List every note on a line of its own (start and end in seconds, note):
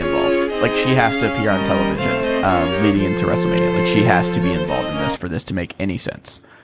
0.00 0.50 C#4
0.00 0.50 F4
0.00 1.45 G#4
0.00 0.48 C#5
0.48 0.99 C4
0.48 0.99 D#4
0.48 0.97 D#5
0.97 1.48 C#4
0.97 1.98 C#4
0.97 1.46 F5
1.46 1.95 G3
1.46 1.95 A#4
1.46 1.95 D#5
1.95 2.44 A3
1.95 2.46 C4
1.95 2.44 C5
1.95 2.22 F5
2.23 2.47 D#5
2.44 2.93 A#3
2.44 2.71 C#4
2.44 2.69 F4
2.44 2.96 C#5
2.69 2.95 D#4
2.69 2.94 G4
2.95 4.67 F3
2.95 4.68 F4
2.95 4.93 A4
2.95 4.41 C5
4.41 4.54 C#5
4.55 4.67 C5
4.67 4.92 C4
4.67 4.90 D#4
4.67 5.16 D#5
4.90 5.16 A#3
4.90 5.15 C#4
4.90 5.16 A#4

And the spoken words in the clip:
involved. Like she has to appear on television, um, leading into WrestleMania. Like she has to be involved in this for this to make any sense.